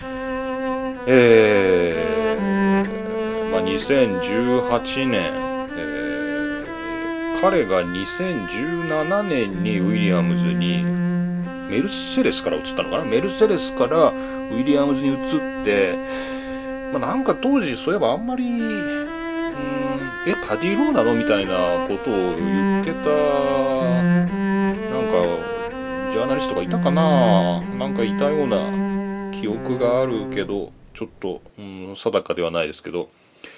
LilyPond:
\new Staff \with { instrumentName = "cello" } { \time 4/4 \tempo 4 = 63 c'4 b4 a8 g8 a4 | b4 c'4 d'4 e'4 | f'2 f2 | c'1~ |
c'2.~ c'8 d'8 | e'8 c'8 f'8 e'8 d'8 c'8 ais8 g8 | c'4 f8 g8 a8 ais8 c'4 | f4 g2 c4 | }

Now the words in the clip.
えー、まあ、2018年、えー、彼が2017年にウィリアムズに メルセデスから移ったのかな？メルセデスからウィリアムズに移って、まあ、なんか当時そういえばあんまりうんえパディローなの？みたいなことを言ってたなんかジャーナリストがいたかな？なんかいたような記憶があるけど。ちょっと、うん、定かではないですけど、